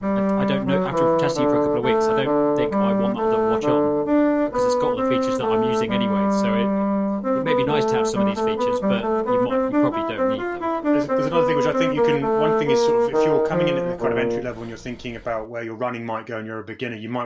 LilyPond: \new Staff \with { instrumentName = "bassoon" } { \time 4/4 \tempo 4 = 133 g4. fis8 e4 d4 | a4 d4 g4 a4 | d4 d'4 b4 c'4 | a4 g2. |
c'8 b8 a4 g8 a8 b8 g8 | a8 b8 c'8 d'8 e'8 c'8 f'8 e'8 | d'8 c'8 b4 c'8 ais8 a4 | ais4 dis4 f4 ais,4 | }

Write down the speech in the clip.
I, I don't know. After testing it for a couple of weeks, I don't think oh, I want that watch on because it's got all the features that I'm using anyway. So it it may be nice to have some of these features, but you might you probably don't need them. There's, a, there's another thing which I think you can. One thing is sort of if you're coming in at the kind of entry level and you're thinking about where your running might go and you're a beginner, you might